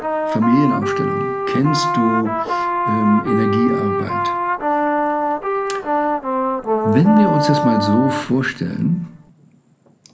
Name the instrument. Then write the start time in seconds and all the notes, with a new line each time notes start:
trombone
0.00 D#4
0.41 F4
0.81 G4
1.63 F4
2.25 E4
2.48 F4
3.25 G4
4.08 F4
4.59 D4
5.42 G4
5.83 D4
6.22 C4
6.63 A3
7.04 D4